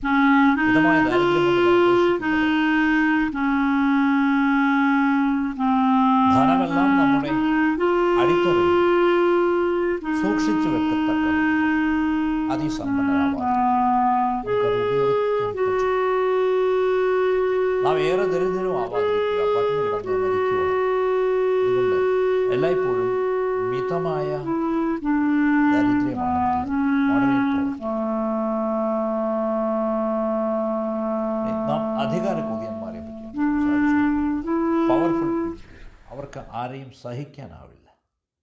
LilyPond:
\new Staff \with { instrumentName = "clarinet" } { \time 4/4 \tempo 4 = 54 cis'8 dis'8 f'4 dis'4 cis'4~ | cis'4 c'4 cis'8 dis'8 f'4~ | f'4 dis'2~ dis'8 cis'8 | b4 gis'4 fis'2~ |
fis'4 gis'4 fis'2~ | fis'2 e'8 d'4 b8 | cis'4 a2.~ | a2 d'4 e'4 | }